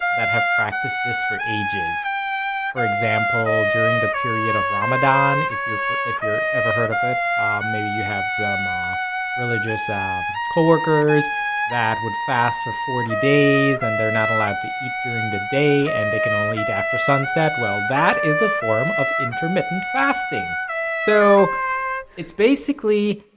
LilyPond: \new Staff \with { instrumentName = "trumpet" } { \time 4/4 \tempo 4 = 87 f''4 fis''4 gis''4 g''4 | f''4 dis''4 cis''4 c''4 | cis''4 dis''4 f''4 fis''4~ | fis''2 gis''4 ais''4 |
gis''4 ais''2 dis''4 | e''4 fis''2 dis''4 | e''4 fis''4 d''4 e''4 | fis''2 e''8. d''16 c''4 | }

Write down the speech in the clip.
that have practiced this for ages. For example, during the period of Ramadan, if you're if you're ever heard of it, uh, maybe you have some uh, religious uh, coworkers that would fast for 40 days and they're not allowed to eat during the day and they can only eat after sunset. Well, that is a form of intermittent fasting. So it's basically